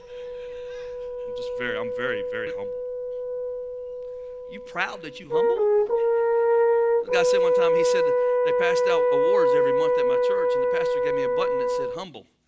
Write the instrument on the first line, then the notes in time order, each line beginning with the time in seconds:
horn
0.00 B4
5.30 A#4
5.56 G#4
5.88 A#4
7.07 B4